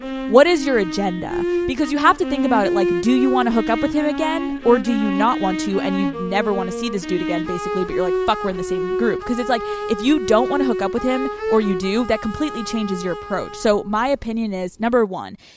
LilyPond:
\new Staff \with { instrumentName = "viola" } { \time 4/4 \tempo 4 = 137 c'4 dis'2 f'4 | dis'8 d'8 c'4 f'4 fis'4 | dis'4 cis'4. c'8 cis'4 | dis'4 cis'4 ais2 |
dis'4 gis'4 fis'4 gis'8 fis'8~ | fis'4 gis'2 fis'4~ | fis'4 gis'4 a'8 fis'8 gis'4~ | gis'1 | }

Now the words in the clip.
what is your agenda? Because you have to think about it like, do you want to hook up with him again or do you not want to and you never want to see this dude again, basically, but you're like, fuck, we're in the same group. Because it's like, if you don't want to hook up with him or you do, that completely changes your approach. So, my opinion is number one,